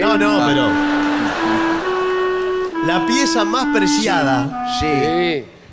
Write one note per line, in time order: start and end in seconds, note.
0.00 1.34 D4
1.36 1.81 E4
1.81 2.70 F#4
2.71 3.58 E4
3.58 4.03 D4
4.05 4.48 C#4
4.48 5.35 B3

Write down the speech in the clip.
No, no, Ah. pero. La pieza más preciada. Sí. Sí.